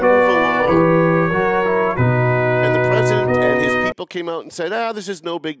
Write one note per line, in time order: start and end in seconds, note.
0.00 0.65 B3
0.00 0.66 F#4
0.00 1.28 B4
0.00 0.67 D5
0.66 1.31 E3
0.66 1.31 G4
0.66 1.96 C#5
1.28 1.96 F#3
1.28 1.64 F#4
1.28 1.94 A#4
1.64 1.97 E4
1.94 3.27 B2
1.94 3.92 D#4
1.94 3.90 F#4
1.94 3.26 B4
3.27 3.92 B3
3.27 3.92 D#5